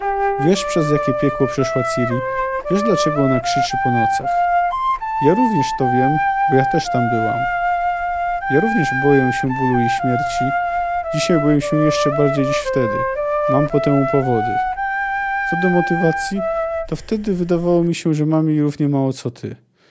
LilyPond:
\new Staff \with { instrumentName = "flute" } { \time 4/4 \tempo 4 = 114 g'4 d''2 e''4 | c''4 d''4 e''8 f''8 g''4 | f''4 c'''8 a''4. g''4~ | g''4 f''2. |
g''2 a''8 g''8 f''4~ | f''4 e''4 d''4 e''8 d''8 | c''4 d''4 e''4 fis''4 | g''2. e''4 | }